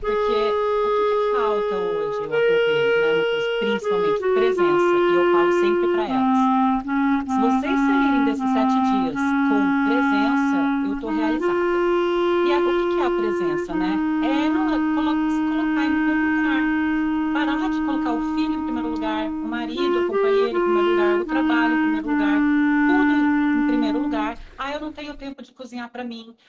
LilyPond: \new Staff \with { instrumentName = "clarinet" } { \time 4/4 \tempo 4 = 79 gis'2. ais'4~ | ais'4 gis'8 fis'8 f'2 | c'4 cis'8 c'8 cis'4 c'4 | cis'2~ cis'8 dis'8 f'4~ |
f'2 dis'2~ | dis'1~ | dis'2 f'8 g'8 f'4 | dis'4 d'2. | }